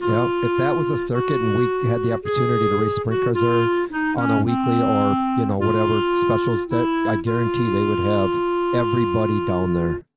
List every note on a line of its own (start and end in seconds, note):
0.00 1.11 F4
1.11 2.22 F#4
2.22 3.06 G#4
3.07 3.32 F#4
3.32 3.88 F4
3.89 4.16 D#4
4.16 4.43 C#4
4.44 5.55 C4
5.58 6.67 F4
6.67 7.23 E4
7.23 10.01 F4